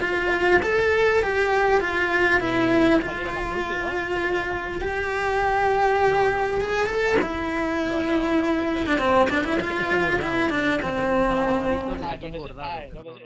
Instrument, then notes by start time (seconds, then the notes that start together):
cello
0.00 F4
0.62 A4
1.22 G4
1.80 F4
2.40 E4
3.01 F4
4.81 G4
6.60 G#4
6.86 A4
7.21 E4
8.86 D4
8.98 C4
9.29 D4
9.44 E4
9.60 F4
10.21 E4
10.50 D4
10.82 C4